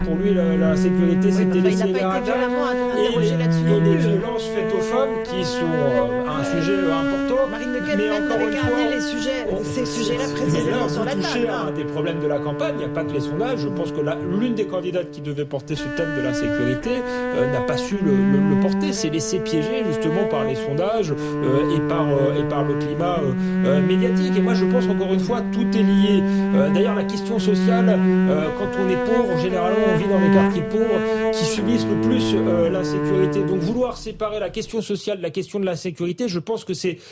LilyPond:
\new Staff \with { instrumentName = "cello" } { \time 4/4 \tempo 4 = 57 fis2 b4 e4 | a4 b4 cis'4 d'4~ | d'4 d2.~ | d2. d'4 |
b4 g4 a2 | d2 fis2 | g2 fis4 b4 | a8 g8 a4 a,4 d4 | }